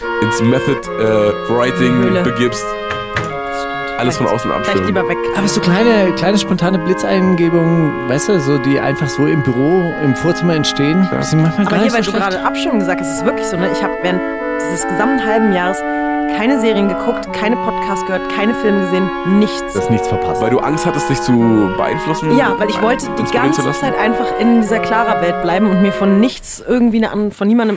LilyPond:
<<
  \new Staff \with { instrumentName = "flute" } { \time 4/4 \tempo 4 = 73 cis''2 dis''2 | f''4 dis''4 cis''2 | c''4 cis''2. | dis''2. e''4~ |
e''2 g''4 fis''4 | e''4 a''4 gis''2 | fis''4 gis''4 ais''2 | gis''4 fis''4 f''4 dis''4 | }
  \new Staff \with { instrumentName = "oboe" } { \time 4/4 ais'8 c''8 cis''2 c''4 | cis''4 c''4 ais'2 | gis'1~ | gis'1 |
a'1~ | a'8 b'8 cis''2.~ | cis''4 b'4 ais'8 gis'8 ais'8 c''8 | cis''4. c''8 cis''4 c''4 | }
  \new Staff \with { instrumentName = "clarinet" } { \time 4/4 f'4 gis'4 ais'4 gis'4~ | gis'4. fis'8 f'4 e'4 | dis'4 f'2. | c'2. cis'4~ |
cis'8 d'8 e'8 d'8 e'8 cis'8 d'4 | cis'4 fis'2 f'4 | fis'4 f'4 fis'4 cis'8 dis'8 | f'4 fis'4 gis'4. fis'8 | }
  \new Staff \with { instrumentName = "bassoon" } { \time 4/4 ais4 f4 fis4 gis4 | cis4 gis4 ais8 gis8 g4 | gis4 cis2. | gis2. cis'4 |
a8 b8 cis'8 b8 cis'8 a8 d'4 | a8 gis8 fis4 cis'2 | ais4 gis4 fis8 gis8 ais8 fis8 | cis4 dis4 f8 fis8 gis4 | }
>>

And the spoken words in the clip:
ins Method äh, Writing begibst, Ja, das stimmt. alles von Vielleicht- außen Vielleicht abschirmen. lieber weg. Aber so kleine, kleine spontane Blitzeingebungen, weißt du, so die einfach so im Büro, im Vorzimmer entstehen, sind manchmal Aber gar hier, weil nicht so du schlecht. gerade Abschirmen gesagt hast, ist es wirklich so, ne? Ich habe während dieses gesamten halben Jahres keine Serien geguckt, keine Podcasts gehört, keine Filme gesehen, nichts. Das ist nichts verpasst. Weil du Angst hattest, dich zu beeinflussen? ja, weil ich wollte die ganze? Zeit einfach in dieser Clara-Welt bleiben und mir von nichts irgendwie eine, an- von niemandem